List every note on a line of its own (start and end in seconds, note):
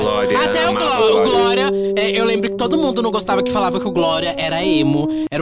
0.01 0.96 B3
0.96 1.29 A3
1.30 2.62 G3
2.62 3.28 F#3
3.28 3.94 B3
3.94 4.60 C#4
4.62 5.27 D#4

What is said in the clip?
Glória, Até o, Gló- o Glória. Glória. é, eu lembro que todo mundo não gostava que falava que o Glória era emo. Era